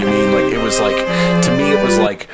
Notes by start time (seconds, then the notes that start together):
0.00 C3 D#4 G4 C5
0.53 C4 G4 C5 D#5
1.05 F3 G#4 D5
1.57 G3 G4 B4
1.85 F4